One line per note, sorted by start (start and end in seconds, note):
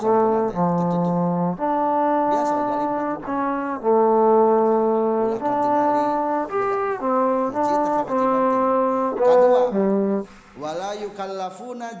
0.00 0.53 A3
0.53 1.57 F3
1.57 3.19 D4
3.26 3.80 C#4
3.80 5.40 A3
5.40 6.48 D4
6.49 7.00 G4
7.00 7.52 C4
7.52 8.06 D4
8.08 9.16 C4
9.18 9.70 B3
9.70 10.24 G3